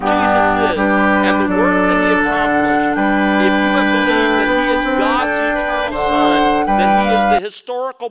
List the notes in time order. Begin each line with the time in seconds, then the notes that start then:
0.00 G2 B3 D4 G4
0.75 G3 D4 G4 B4
1.47 F#3 A4 D5
2.22 D3 F#5
2.95 G3 B4 G5
4.07 A3
4.46 B3
4.83 C4
5.17 D4 A4
5.54 B4
5.90 D3 C5 F#5
6.66 G3 B4 G5
7.04 F5